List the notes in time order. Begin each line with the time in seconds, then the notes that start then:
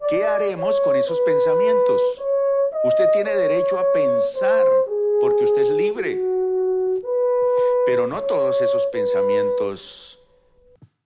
0.00 D5
0.56 C#5
1.07 B4
2.17 C#5
2.71 D#5
3.24 C#5
4.34 C5
4.87 G#4
5.96 F#4
7.03 B4
8.14 C#5
8.92 B4